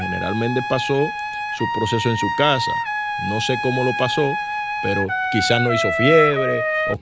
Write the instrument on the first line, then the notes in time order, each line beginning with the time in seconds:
trumpet
0.00 G#5
1.58 A#5
2.85 G#5
5.08 F#5
5.68 E5
6.35 D#5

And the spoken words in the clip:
general Méndez pasó su proceso en su casa. No sé cómo lo pasó, pero quizás no hizo fiebre o